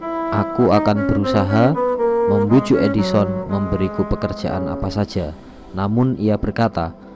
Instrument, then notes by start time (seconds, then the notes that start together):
bassoon
0.00 E4
0.70 D#4
0.93 C#4
1.22 C4
1.46 C#4
1.73 B3
1.97 A#3
2.48 G#3
2.70 C#4
2.96 F#3
3.47 G#3
4.46 C#3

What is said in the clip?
"Aku akan berusaha membujuk Edison memberiku pekerjaan apa saja." Namun ia berkata,